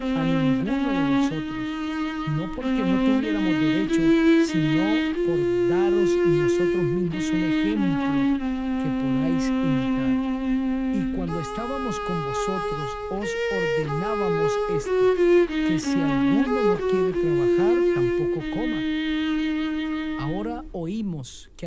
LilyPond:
\new Staff \with { instrumentName = "viola" } { \time 4/4 \tempo 4 = 93 c'4 cis'4 dis'2 | c'4 dis'4 e'4 dis'4 | f'2. dis'4 | cis'4 c'2.~ |
c'4. gis'2~ gis'8~ | gis'8 ais'4 gis'4. fis'8 f'8 | dis'8 cis'4 gis'8 fis'8 f'4.~ | f'8 dis'2.~ dis'8 | }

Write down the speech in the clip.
a ninguno de vosotros, no porque no tuviéramos derecho, sino por daros nosotros mismos un ejemplo que podáis imitar. Y cuando estábamos con vosotros, os ordenábamos esto, que si alguno no quiere trabajar, tampoco coma Ahora oímos que